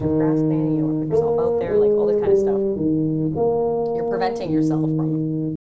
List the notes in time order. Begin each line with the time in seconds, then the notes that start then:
0.00 D#3
1.10 A#3
1.68 G#3
2.25 G3
2.76 D#3
3.36 A#3
4.45 D#3